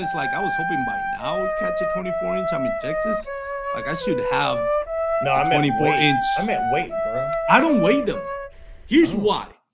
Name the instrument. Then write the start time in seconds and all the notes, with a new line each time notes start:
flute
0.00 G5
1.20 D#5
2.01 E5
2.80 D#5
3.25 C#5
4.00 B4
4.44 D5
4.85 E5
5.24 F#5
5.67 G5
6.44 F#5
6.89 E5
7.66 D5
8.11 C#5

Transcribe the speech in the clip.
it, it's like I was hoping by now catch a 24 inch. I'm in Texas. Like I should have, No, I meant 24 weight. inch. I meant weight, bro. I don't weigh them. Here's Oh, why.